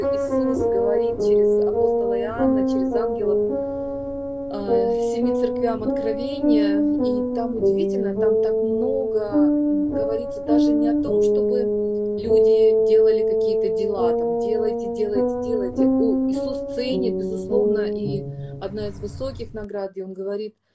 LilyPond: \new Staff \with { instrumentName = "tuba" } { \time 4/4 \tempo 4 = 103 cis'8 c'8 ais4 gis4 ais4 | c'4 ais8 gis8 cis'2 | ais4 b4 cis'4 d'4 | b4 g4 a2 |
d'4 cis'4 d'4 gis4~ | gis4 a2. | ais2 b4 c'4 | cis'4 fis4 gis4 cis4 | }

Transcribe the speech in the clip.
Иисус говорит через апостола Иоанна, через ангелов а, семи церквям откровения. И там удивительно, там так много говорится даже не о том, чтобы люди делали какие-то дела, там, делайте, делайте, делайте. О, Иисус ценит, безусловно, и одна из высоких наград, где Он говорит,